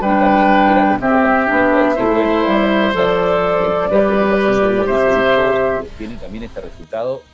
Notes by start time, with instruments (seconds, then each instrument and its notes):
0.00 bassoon G3, clarinet D4, oboe B4, flute G5
0.99 bassoon C4, clarinet C4, oboe G4, flute E5
1.46 bassoon B3, clarinet D4
1.95 bassoon A3, clarinet E4, oboe C5
2.47 bassoon G3
2.93 bassoon F3, clarinet A4, flute D5
3.90 bassoon G3, clarinet G4, oboe B4
4.85 bassoon C3, oboe C5, flute E5